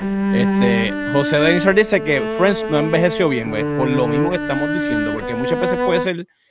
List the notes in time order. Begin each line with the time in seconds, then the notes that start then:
0.00 G3
0.87 D4
1.69 A3
3.45 D3
4.32 D4
5.20 B3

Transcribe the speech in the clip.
Este, José Denisar dice que Friends no envejeció bien, por lo mismo que estamos diciendo, porque muchas veces puede ser,